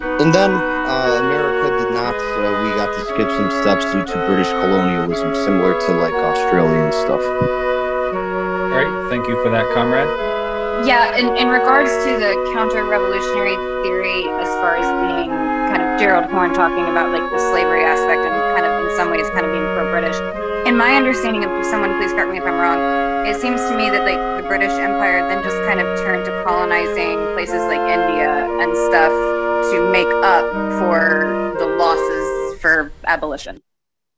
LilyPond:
<<
  \new Staff \with { instrumentName = "flute" } { \time 4/4 \tempo 4 = 59 b'4 cis''4 dis''4 e''4 | fis''4 e''4 fis''8 e''8 dis''4 | cis''4 dis''4 e''4 fis''8 e''8 | dis''2 fis''4 gis''8 fis''8 |
gis''4 fis''4 f''8 dis''4.~ | dis''4 cis''4 f''4 fis''4 | f''4 dis''2 f''4 | d''2 dis''4 c''4 | }
  \new Staff \with { instrumentName = "oboe" } { \time 4/4 fis'2 b'4 cis''4 | dis''4 cis''2 b'4 | ais'4 b'2 cis''4 | b'2 ais'4 gis'4 |
cis''1 | c''4 gis'4 cis''4 dis''4 | cis''2 c''8 ais'8 c''4 | ais'1 | }
  \new Staff \with { instrumentName = "clarinet" } { \time 4/4 dis'4 fis'4 gis'2 | a'4 gis'4 fis'2~ | fis'2 gis'4 fis'4~ | fis'2~ fis'8 f'8 dis'4 |
f'4 fis'4 gis'4 ais'4 | gis'8. fis'16 f'4 gis'2~ | gis'4 ais'4 gis'4 f'4~ | f'2 dis'8 f'8 g'4 | }
  \new Staff \with { instrumentName = "bassoon" } { \time 4/4 b4 ais4 gis4 cis'4 | c'4 cis'8 b8 ais4 b4 | fis4 b8 ais8 gis4 ais4 | b2 dis'8 cis'8 c'4 |
cis'8 c'8 ais4 gis4 fis4 | gis4 cis4 cis'4 c'4 | cis'4 fis4 gis4 a4 | ais2 g4 dis4 | }
>>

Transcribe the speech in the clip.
and then uh, America did not. Uh, we got to skip some steps due to British colonialism, similar to like Australian stuff. All right, thank you for that, comrade. Yeah, in, in regards to the counter revolutionary theory, as far as being kind of Gerald Horne talking about like the slavery aspect and kind of in some ways kind of being pro British, in my understanding, of someone please correct me if I'm wrong, it seems to me that like the British Empire then just kind of turned to colonizing places like India and stuff to make up for the losses for abolition?